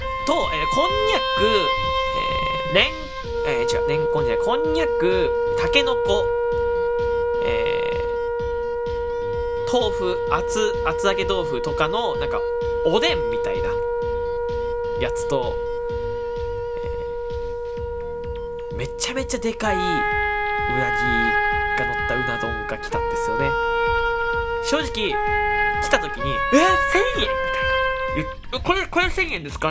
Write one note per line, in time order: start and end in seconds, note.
0.00 3.24 C5
3.24 19.60 A#4
19.63 22.90 G#4
22.91 25.09 A#4
25.09 26.18 G#4
26.18 27.25 C#5
27.25 28.34 C5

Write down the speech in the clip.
と、えー、こんにゃく、えー、れん、えー、違う、れんこんじゃない、こんにゃく、たけのこ、えー、豆腐、厚、厚揚げ豆腐とかの、なんか、おでんみたいな、やつと、えー、めちゃめちゃでかいうなぎが乗ったうな丼が来たんですよね。正直、来た時に、えー、1000 円？みたいな。これ、これ1000円ですか？